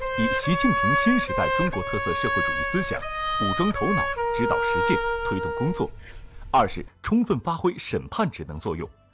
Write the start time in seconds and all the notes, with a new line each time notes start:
0.00 C5
0.42 C#5
1.27 C5
1.71 C#5
3.01 D#5
3.73 C#5
4.16 A#4